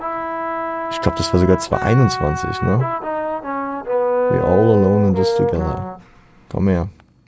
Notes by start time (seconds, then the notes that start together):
0.00 E4
1.72 F#4
2.80 E4
3.02 D#4
3.42 C#4
3.85 B3
5.12 A#3
5.56 F#3